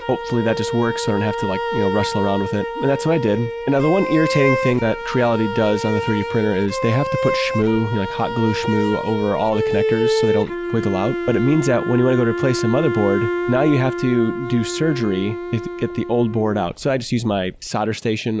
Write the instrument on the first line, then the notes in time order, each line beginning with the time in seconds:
violin
0.00 A#4
3.79 C5
4.77 A#4
6.68 C5
7.65 A#4
9.52 A4
10.48 F4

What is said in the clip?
Hopefully that just works so I don't have to like, you know, wrestle around with it. And that's what I did. And now the one irritating thing that Creality does on the 3D printer is they have to put shmoo, you know, like hot glue shmoo over all the connectors so they don't wiggle out. But it means that when you want to go to replace a motherboard, now you have to do surgery to get the old board out. So I just use my solder station.